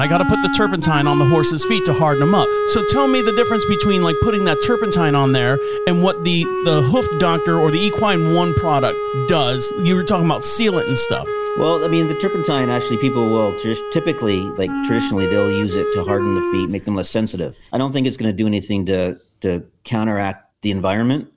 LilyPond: \new Staff \with { instrumentName = "clarinet" } { \time 4/4 \tempo 4 = 115 cis'4. dis'8 f'4 fis'4 | gis'1~ | gis'1~ | gis'16 fis'4 gis'2~ gis'8.~ |
gis'1~ | gis'8 ais'4 gis'2~ gis'8~ | gis'1 | cis'4 ais'4 gis'8. fis'16 f'4 | }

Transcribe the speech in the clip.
I got to put the turpentine on the horse's feet to harden them up. So tell me the difference between like putting that turpentine on there and what the the Hoof Doctor or the Equine One product does. You were talking about sealant and stuff. Well, I mean, the turpentine actually, people will tr- typically, like traditionally, they'll use it to harden the feet, make them less sensitive. I don't think it's going to do anything to to counteract the environment.